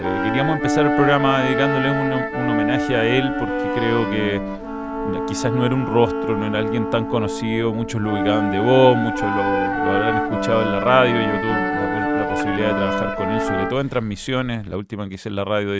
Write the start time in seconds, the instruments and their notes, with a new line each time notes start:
0.00 bassoon C#4, clarinet E4, oboe A#4, flute G5
0.27 oboe A4
0.58 bassoon D4, clarinet D4, flute F#5
1.14 bassoon A3, clarinet C#4, flute E5
2.29 clarinet D4, bassoon D4, flute F#5
2.88 bassoon C#4
3.45 bassoon B3, oboe B4
4.01 bassoon G3, flute E5
4.58 bassoon A3, clarinet C#4, oboe A4
8.01 clarinet D4, bassoon D4, flute F#5
8.56 bassoon C#4
9.13 bassoon B3, oboe B4, flute G5
9.69 bassoon A3, oboe F#4, flute F#5
10.28 bassoon G3, oboe B4, flute E5
10.85 clarinet C#4, oboe A4
11.42 bassoon F#3, clarinet D4, flute F#5
11.72 bassoon E3
11.99 bassoon D3
12.27 oboe B4
12.45 oboe C#5
12.56 bassoon G3, oboe B4, flute E5
13.15 bassoon A3, clarinet C#4, oboe A4
13.45 oboe G4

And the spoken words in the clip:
Eh, queríamos empezar el programa dedicándole un, un homenaje a él porque creo que n- quizás no era un rostro, no era alguien tan conocido, muchos lo ubicaban de voz, muchos lo, lo habrán escuchado en la radio, yo tuve la, la posibilidad de trabajar con él, sobre todo en transmisiones, la última que hice en la radio, de